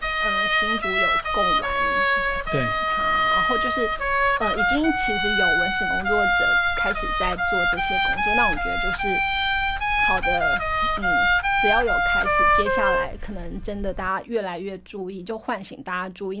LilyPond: \new Staff \with { instrumentName = "oboe" } { \time 4/4 \tempo 4 = 147 dis''2 e''4 dis''4 | cis''2 dis''2~ | dis''4.~ dis''16 cis''4 dis''8 f''8 fis''16~ | fis''2~ fis''8. f''4~ f''16~ |
f''4 dis''4 f''4 g''4 | gis''4 f''4 g''2 | gis''4 g''8 f''8 dis''4 f''4 | g''4 f''4 d''4 c''4 | }